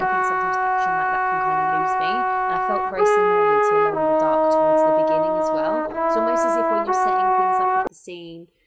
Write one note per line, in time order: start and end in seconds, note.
0.00 2.94 F#4
2.97 3.93 G#4
3.93 5.90 D#4
5.90 6.87 E4
6.87 7.85 F#4